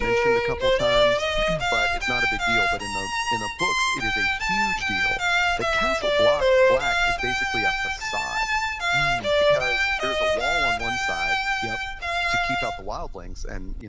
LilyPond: \new Staff \with { instrumentName = "violin" } { \time 4/4 \tempo 4 = 150 ais'4. c''8 d''4 dis''4 | f''4 g''4 f''4 ais''4~ | ais''4 c'''4 g''4 a''4 | g''4 f''4 e''4 d''4 |
c''4 f''4 g''2 | a''2 f''4 d''4 | g''4 dis''4 f''4 g''4~ | g''2 f''2 | }